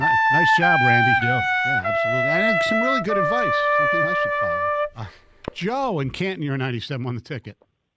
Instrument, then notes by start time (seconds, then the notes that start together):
trumpet
0.00 A5
0.60 G5
1.21 F#5
1.83 E5
3.08 D5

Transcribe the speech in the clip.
Ni- nice job, Randy. Yeah. Yeah, absolutely. And some really good advice, something I should follow. Uh, Joe in Canton, you're 97 on the ticket.